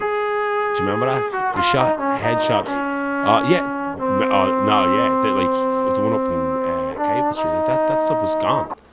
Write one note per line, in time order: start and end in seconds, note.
0.00 1.32 G#4
1.32 1.54 F#4
1.56 1.78 F4
1.78 1.98 D#4
1.98 2.20 C#4
2.20 2.64 D#4
2.65 3.97 C#4
3.97 6.95 C4
6.96 7.36 D4
7.36 8.68 D#4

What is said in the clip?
Do you remember that? They shut head shops. Uh, yeah. Uh, no, yeah. Like the one up in uh, Capel Street, like that. That stuff was gone